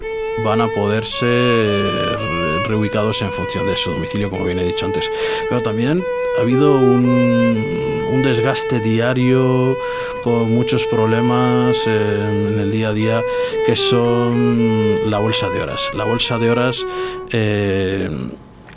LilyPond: \new Staff \with { instrumentName = "violin" } { \time 4/4 \tempo 4 = 111 a'2 cis''4 d''4 | cis''4 b'2. | a'2. b'4 | g'4 c''4 a'2~ |
a'4 b'2 a'4~ | a'1 | b'4 a'8 g'8 fis'8 gis'8 a'4 | b'4 cis''8 b'8 ais'4 fis'4 | }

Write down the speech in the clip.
van a poder ser reubicados en función de su domicilio, como bien he dicho antes. Pero también ha habido un, desgaste diario con muchos problemas en el día a día que son la bolsa de horas. La bolsa de horas... Eh,